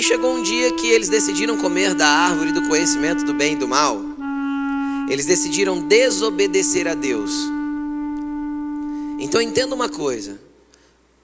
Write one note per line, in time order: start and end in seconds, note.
0.00 1.03 E4
1.04 4.14 D4
4.16 5.18 C#4
5.18 10.35 D4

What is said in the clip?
chegou um dia que eles decidiram comer da árvore do conhecimento do bem e do mal. Eles decidiram desobedecer a Deus. Então entenda uma coisa: